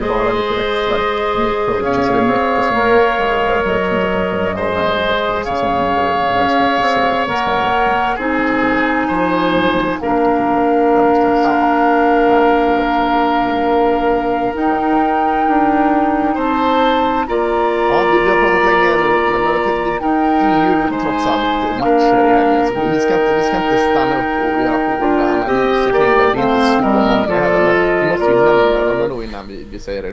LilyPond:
<<
  \new Staff \with { instrumentName = "flute" } { \time 4/4 \tempo 4 = 66 dis''2 f''2 | dis''2 f''2 | fis''4 gis''2 f''4~ | f''1 |
g''2 a''4 ais''4~ | ais''2 g''4 gis''4 | f''4 g''2.~ | g''4 f''8 dis''8 d''8 dis''8 d''4 | }
  \new Staff \with { instrumentName = "oboe" } { \time 4/4 c''2 cis''2~ | cis''4 c''4 cis''2~ | cis''4 gis'4 c''4 ais'4~ | ais'1~ |
ais'2 c''4 d''4~ | d''2 ais'4 c''4 | ais'1 | dis''8 d''8 c''8 ais'8 a'4 ais'4 | }
  \new Staff \with { instrumentName = "clarinet" } { \time 4/4 gis'2. ais'4~ | ais'4 gis'2. | ais'4 dis'2 d'4~ | d'1 |
dis'2. f'4~ | f'2 dis'2 | d'4 dis'2~ dis'8 f'8 | g'4 c'4 f'2 | }
  \new Staff \with { instrumentName = "bassoon" } { \time 4/4 gis2 cis'8 c'8 ais8 gis8 | fis4 gis4 cis4 cis'8 c'8 | ais4 c'4 f4 ais4~ | ais1 |
dis'4 d'4 c'4 ais4~ | ais2 dis'4 gis4 | ais4 dis2 dis'8 d'8 | c'8 ais8 a8 g8 f4 ais4 | }
>>